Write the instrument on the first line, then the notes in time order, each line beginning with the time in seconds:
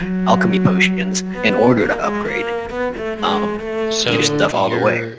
cello
0.00 F#3
1.33 B3
1.82 A#3
2.03 G#3
2.26 A#3
2.70 B3
2.97 A3
3.17 G#3
3.59 A3
4.07 D3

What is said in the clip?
alchemy potions in order to upgrade. Um, so your stuff all the you're, way.